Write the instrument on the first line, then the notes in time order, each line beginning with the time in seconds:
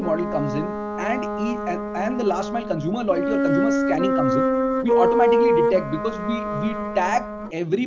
bassoon
0.00 G#3
3.08 C#4
3.96 C4
4.86 A#3
5.73 G#3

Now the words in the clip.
model comes in and, e, and, and the last mile consumer loyalty or consumer scanning comes in, we automatically detect because we we tag every